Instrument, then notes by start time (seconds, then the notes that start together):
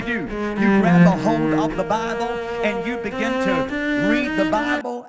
cello
0.00 A#3
0.29 G#3
0.56 G3
0.84 F3
1.13 D#3
1.73 A#3
3.11 C4
3.69 D4
4.24 D#4
4.55 D4